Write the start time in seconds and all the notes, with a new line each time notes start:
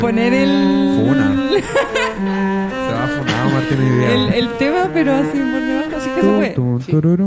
0.00 G3
1.05 D4
1.33 C4
1.64 A#3
1.88 A3
2.17 G3
2.70 C4
2.96 D4
3.22 D#4
3.77 G#3
4.31 A#3
4.83 D#3
5.36 D#4
5.93 C4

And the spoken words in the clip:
poner el... Funa. Se va funado Martín día. el, el tema, pero así por debajo, así que se puede.